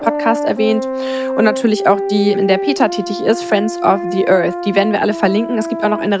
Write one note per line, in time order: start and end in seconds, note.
0.00 0.55 D4
0.55 1.66 C4
1.67 2.78 G4
2.78 5.00 F4
5.01 6.12 E4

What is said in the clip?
Podcast erwähnt und natürlich auch die, in der Peter tätig ist, Friends of the Earth. Die werden wir alle verlinken. Es gibt auch noch eine